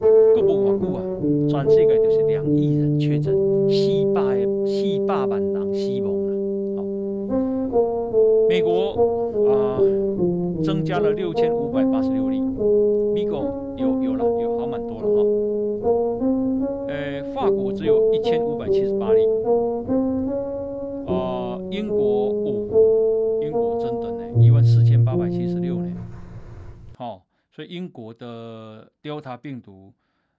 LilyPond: \new Staff \with { instrumentName = "tuba" } { \time 4/4 \tempo 4 = 74 a8 g8 fis8 d8 a4 d4 | g1~ | g4 c'8 ais8 a4 ais8 gis8 | g8 f8 dis8 gis8 ais8 c'4 gis8~ |
gis8 cis'8 c'8 ais4 gis4 ais8 | c'8 cis'4 g8 a8 ais8 g8 a8 | ais8 c'8 cis'4 fis4 gis4 | a4 ais4 ais,4 f4 | }